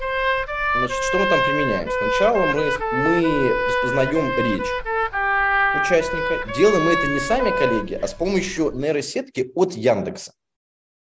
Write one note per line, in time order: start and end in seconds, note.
0.00 0.46 C5
0.47 0.89 D5
0.89 1.81 C5
1.85 2.32 B4
2.33 2.55 C5
2.55 2.78 B4
2.79 3.22 A4
3.22 4.13 B4
4.13 4.58 C5
4.58 4.81 B4
4.85 5.08 A4
5.12 5.98 G4
5.98 6.44 B4
6.47 7.37 C#5
7.37 7.84 B4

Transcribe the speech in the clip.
значит, что мы там применяем? Сначала мы, мы распознаем речь участника. Делаем мы это не сами, коллеги, а с помощью нейросетки от Яндекса.